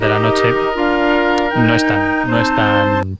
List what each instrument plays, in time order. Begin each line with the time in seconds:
0.00 bassoon D#4, clarinet G4, oboe A#4, flute D#5
0.74 bassoon D4, clarinet F4, flute F5
1.49 bassoon D#4, clarinet D#4, flute G5
2.27 bassoon C4, oboe C5, flute A5